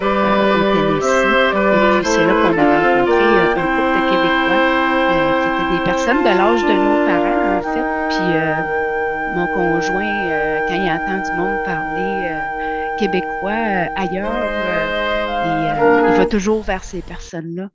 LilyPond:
<<
  \new Staff \with { instrumentName = "flute" } { \time 4/4 \tempo 4 = 118 d''2 e''4 d''4 | c''4 f''4 g''2~ | g''1 | a''2 f''4 g''4~ |
g''1~ | g''1~ | g''1 | dis''2 f''2 | }
  \new Staff \with { instrumentName = "oboe" } { \time 4/4 b'2 c''4 b'4 | c''8 b'8 a'4 d''4 c''4~ | c''1~ | c''4 ais'2.~ |
ais'1~ | ais'1~ | ais'1 | c''2. ais'8 gis'8 | }
  \new Staff \with { instrumentName = "clarinet" } { \time 4/4 g'2.~ g'8 f'8 | e'4 f'2 e'4~ | e'1 | f'2. dis'4~ |
dis'1~ | dis'1~ | dis'1~ | dis'2. d'4 | }
  \new Staff \with { instrumentName = "bassoon" } { \time 4/4 g2 c'4 g4 | a4 d'8 c'8 ais4 c'4~ | c'1 | f'4 d'2 dis'4~ |
dis'4 dis2.~ | dis1~ | dis1 | gis2. ais4 | }
>>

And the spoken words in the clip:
euh, au Tennessee. Et puis, c'est là qu'on a rencontré euh, un, couple de Québécois euh, qui étaient des personnes de l'âge de nos parents, en fait. Puis, mon conjoint, quand il entend du monde parler québécois ailleurs, il, il, va toujours vers ces personnes-là.